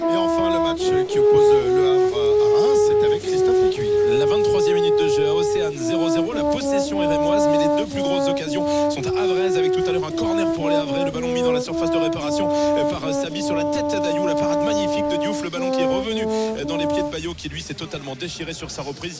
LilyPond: \new Staff \with { instrumentName = "horn" } { \time 4/4 \tempo 4 = 112 e'4. fis'8 gis'4 fis'4 | gis'2 fis'4 gis'4~ | gis'2~ gis'8. e'4 d'16~ | d'16 cis'8 d'2 cis'4 d'16~ |
d'8. fis'2 e'4 d'16~ | d'16 cis'8 b4 e'4 d'4~ d'16~ | d'16 cis'8 d'2.~ d'16~ | d'4 c'4 a4 d'4 | }